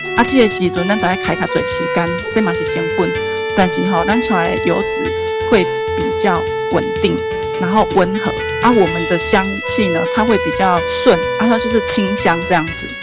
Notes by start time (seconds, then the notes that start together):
0.03 F#4
1.47 B4
2.23 A4
9.61 B4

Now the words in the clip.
啊，这个时阵咱大家开较侪时间，这嘛是成本，但是吼咱出来油脂会比较稳定。然后温和啊，我们的香气呢，它会比较顺，啊，它就是清香这样子。